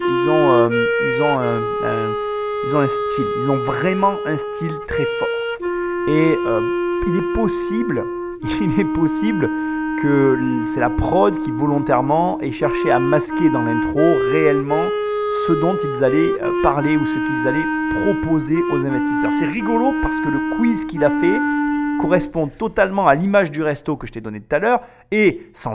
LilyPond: \new Staff \with { instrumentName = "clarinet" } { \time 4/4 \tempo 4 = 86 f'4 ais'4 gis'2~ | gis'2. ais'4 | f'1 | dis'1~ |
dis'2 f'4 dis'4 | g'4 gis'2 g'8 f'8 | dis'2~ dis'8 f'8 d'4 | dis'2 d'2 | }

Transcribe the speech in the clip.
Ils ont, euh, ils, ont un- ils ont un style. Ils ont vraiment un style très fort. Et euh, il est possible, il est possible que c'est la prod qui volontairement ait cherché à masquer dans l'intro réellement ce dont ils allaient euh, parler ou ce qu'ils allaient proposer aux investisseurs. C'est rigolo parce que le quiz qu'il a fait correspond totalement à l'image du resto que je t'ai donné tout à l'heure et sans